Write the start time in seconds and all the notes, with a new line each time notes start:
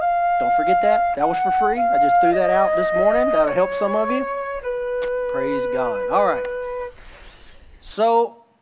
0.00 F5
1.17 F#5
1.75 F5
2.32 D#5
3.46 C#5
4.63 B4